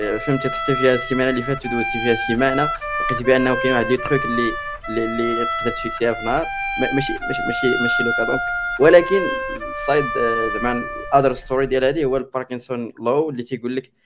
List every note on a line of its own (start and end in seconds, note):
0.00 1.60 E5
1.63 2.37 G5
2.37 2.77 E5
2.80 3.20 D5
3.23 3.97 C5
3.97 4.77 D5
4.82 6.01 E5
6.01 6.41 F5
6.41 7.20 G5
7.20 8.80 F5
8.80 9.59 C5
9.59 11.19 D5